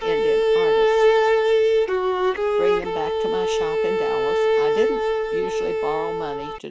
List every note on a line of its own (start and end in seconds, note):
0.00 1.87 A4
1.87 2.34 F#4
2.36 2.83 G#4
2.84 6.58 A4